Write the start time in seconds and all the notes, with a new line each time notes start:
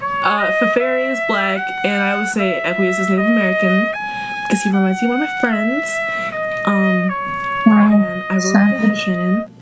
0.00 C#5
0.37 D#5
0.78 E5
1.55 F#5
2.38 E5
3.17 D#5
3.93 G#5
4.73 F#5
5.52 E5
6.31 D#5
7.08 C#5
7.89 D#5